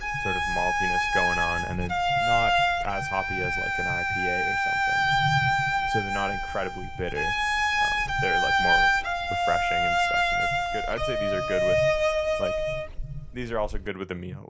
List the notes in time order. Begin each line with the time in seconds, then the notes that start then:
0.00 G#5
1.88 F5
2.90 G5
7.15 G#5
8.07 G5
9.04 F5
10.97 D#5